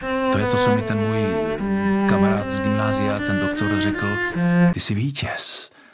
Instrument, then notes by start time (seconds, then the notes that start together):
cello
0.01 C4
0.39 B3
0.79 A3
1.58 G3
2.38 C4
3.17 D4
3.55 D#4
3.94 F4
4.35 F3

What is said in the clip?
To je to, co mi ten můj eh, kamarád z gymnázia, ten doktor řekl, ty jsi vítěz.